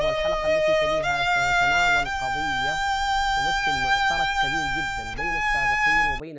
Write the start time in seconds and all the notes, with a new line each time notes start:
0.00 D#5
1.03 F5
2.05 G5
5.17 G#5